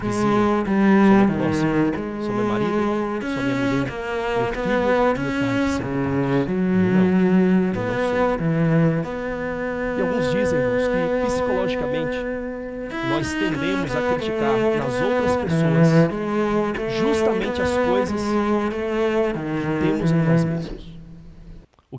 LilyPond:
\new Staff \with { instrumentName = "cello" } { \time 4/4 \tempo 4 = 93 gis4 g4 dis4 gis4~ | gis4 cis'4 ais4 b4 | cis'4 cis4 fis2 | b4 e4 b2~ |
b1 | e'8 dis'8 cis'8 b8 a4 b4 | e4 gis4 a4 b4 | gis4 a4 dis4 e4 | }